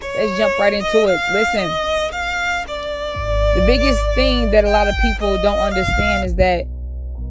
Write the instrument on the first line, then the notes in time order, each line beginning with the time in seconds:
violin
0.01 C#5
0.80 D#5
1.06 F5
1.58 D#5
2.11 F5
2.67 D5
4.65 G5
5.21 D#5
5.71 F5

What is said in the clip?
Let's jump right into it. Listen, the biggest thing that a lot of people don't understand is that